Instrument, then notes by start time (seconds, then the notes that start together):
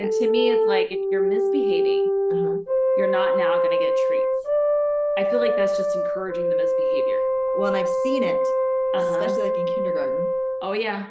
horn
0.00 A4
0.90 G4
2.66 C5
4.45 D5
6.28 C5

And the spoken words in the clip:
and to me it's like if you're misbehaving uh-huh. you're not now going to get treats i feel like that's just encouraging the misbehavior well and i've seen it uh-huh. especially like in kindergarten Oh yeah.